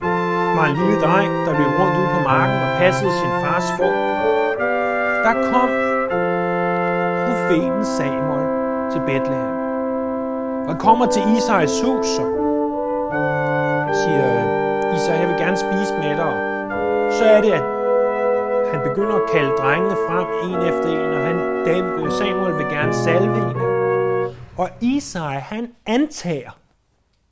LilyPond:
<<
  \new Staff \with { instrumentName = "trumpet" } { \time 4/4 \tempo 4 = 79 a''4 ais''4 a''4 g''4 | a''4 g''4 f''4 e''4 | f''2 g''2~ | g''1~ |
g''4~ g''16 fis''4 g''4.~ g''16~ | g''2 f''4 e''4~ | e''4 cis''2 e''4~ | e''4 d''2 cis''4 | }
  \new Staff \with { instrumentName = "horn" } { \time 4/4 a'4 c''2.~ | c''4 b'8 cis''8 d''4 c''4~ | c''1~ | c''2~ c''16 b'4 a'8.~ |
a'8. b'8 c''4 ais'4.~ ais'16~ | ais'2 b'2~ | b'4 a'2 fis'4~ | fis'2 f'4 fis'4 | }
  \new Staff \with { instrumentName = "trombone" } { \time 4/4 f'4 g'4 f'4 e'4 | f'8 e'8 d'4 g'2 | a'2 e'2~ | e'2~ e'16 d'4 e'8.~ |
e'16 d'2.~ d'8.~ | d'2. b4~ | b4 e'2 cis'4~ | cis'4 fis4 gis4 ais4 | }
  \new Staff \with { instrumentName = "tuba" } { \time 4/4 f4 e4 d4 c4 | f4 g8 a8 b4 c'4 | f2 c'2~ | c'2~ c'16 b4 c'8.~ |
c'16 d'4 d4 g4.~ g16~ | g2 gis2~ | gis4 a2 ais4~ | ais4 b4 b,4 fis4 | }
>>